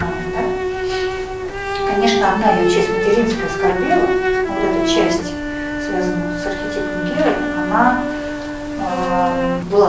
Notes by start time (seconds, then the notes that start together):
0.00 F#4
1.49 G4
2.22 A4
3.33 G4
3.71 F#4
4.44 E4
5.21 D4
8.88 C4